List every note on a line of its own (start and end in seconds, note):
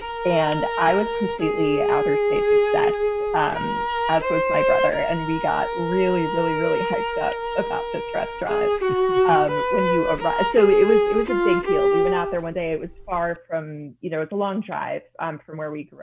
0.00 1.39 A#4
1.39 3.51 G#4
3.54 4.21 A#4
4.21 4.91 C5
4.92 8.45 A#4
8.47 8.81 G#4
8.81 9.47 F#4
9.47 10.18 B4
10.20 10.55 A#4
10.55 11.26 G#4
11.28 11.63 F4
11.64 12.35 G4